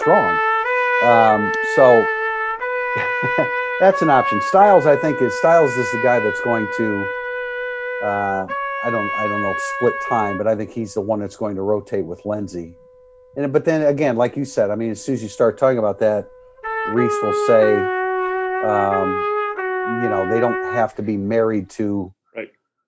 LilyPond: \new Staff \with { instrumentName = "trumpet" } { \time 4/4 \tempo 4 = 92 a'4 b'4 a'2 | b'2 cis''4 b'4~ | b'1~ | b'4 cis''2. |
b'1~ | b'1~ | b'4. a'8 gis'4 fis'4~ | fis'4 gis'4 fis'2 | }